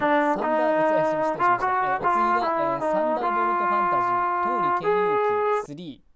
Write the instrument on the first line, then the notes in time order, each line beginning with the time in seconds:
trombone
0.00 D4
0.42 D#4
1.39 F4
1.60 F#4
2.03 F4
2.42 E4
2.80 D#4
3.22 F4
4.83 G#4